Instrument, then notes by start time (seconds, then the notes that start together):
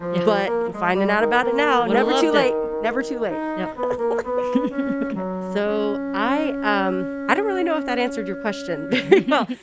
bassoon
0.00 F3
0.45 A#3
0.73 G#3
0.93 G3
1.18 D#3
1.40 A#3
1.86 D#3
3.29 D#4
3.75 B3
3.97 A#3
4.23 B3
4.69 C#4
5.14 F#3
5.64 C#4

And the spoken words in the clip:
Yeah. But finding out about it now, Would've never too it. late. Never too late. Yep. So I um I don't really know if that answered your question very well